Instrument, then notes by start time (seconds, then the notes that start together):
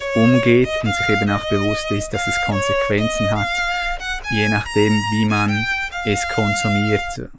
violin
0.00 C#5
0.63 D#5
0.85 F5
1.26 D#5
2.13 F5
2.51 C#5
2.98 D#5
3.35 F5
3.99 F#5
4.24 G#5
4.65 A#5
5.30 G#5
5.48 G5
5.91 F5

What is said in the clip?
umgeht und sich eben auch bewusst ist, dass es Konsequenzen hat, je nachdem, wie man es konsumiert